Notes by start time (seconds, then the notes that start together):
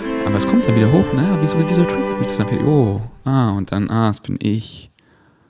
0.00 A3 C4 E4 C5
0.29 G3
0.57 F#3 D4 A4
0.89 D3
1.18 G3 G4 B4